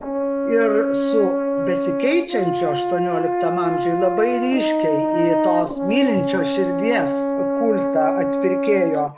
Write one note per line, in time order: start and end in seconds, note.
0.01 2.27 C#4
2.27 4.53 F4
4.53 5.66 D#4
5.69 9.08 C#4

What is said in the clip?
ir su besikeičiančio 18 amžiui labai ryškiai į tos mylinčio širdies kultą atpirkėjo.